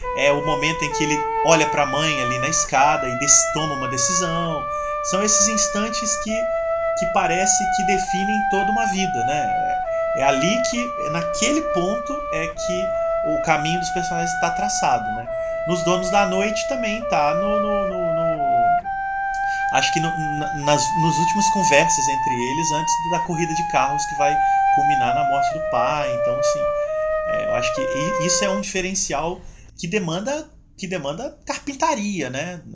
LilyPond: \new Staff \with { instrumentName = "flute" } { \time 4/4 \tempo 4 = 67 b'4 a'4 d''4 e''4 | cis''4 d''2 e''4 | fis''4 g''4 fis''4 e''4 | d''2 e''4 fis''4~ |
fis''4 e''2 d''4 | e''8 f''8 g''2 a''4~ | a''4 ais''4 gis''4 g''4 | f''8 dis''8 d''4 dis''4 c''4 | }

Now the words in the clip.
É o momento em que ele olha para a mãe ali na escada e toma uma decisão. São esses instantes que, que parece que definem toda uma vida, né? É, é ali que, naquele ponto, é que o caminho dos personagens está traçado, né? Nos Donos da Noite também tá no. no, no, no acho que no, nas nos últimas conversas entre eles antes da corrida de carros que vai culminar na morte do pai. Então, assim, é, eu acho que isso é um diferencial que demanda que demanda carpintaria, né?